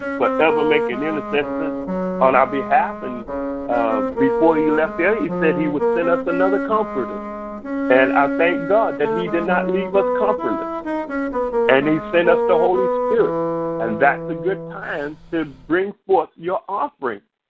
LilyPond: \new Staff \with { instrumentName = "bassoon" } { \time 4/4 \tempo 4 = 130 cis'8 c'8 ais4 gis4 cis4 | fis4 gis2 cis4 | cis'8 c'8 ais4. gis4 f8~ | f8 ais8 c'8 cis'4 gis4.~ |
gis8 cis'2. a8 | gis8 fis4 b4 e'4 dis'8 | cis'8 b8 ais8 gis4 ais4 b8~ | b8 e2.~ e8 | }